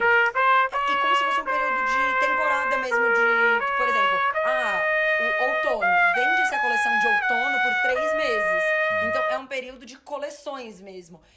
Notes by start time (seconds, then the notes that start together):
0.00 A#4
0.34 C5
0.72 C#5
1.46 C5
2.90 A#4
3.60 C#5
4.33 D#5
5.80 F5
6.14 F#5
6.51 G#5
7.21 F#5
7.95 D#5